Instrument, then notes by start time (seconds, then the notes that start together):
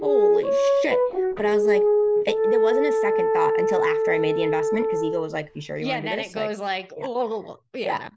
horn
0.00 G#4
0.42 C#5
0.88 B4
1.13 F#4
1.39 G#4
2.26 A4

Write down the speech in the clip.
Holy shit. But I was like, it, there wasn't a second thought until after I made the investment because ego was like, you sure you yeah, want to then this? it goes like, like oh, yeah.